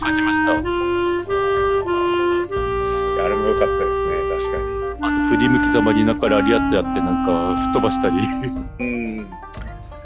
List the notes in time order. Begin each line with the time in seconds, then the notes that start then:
0.01 D#4
0.62 F4
1.27 G4
1.84 F4
2.49 G4
4.98 D4
6.20 C#4
6.79 C4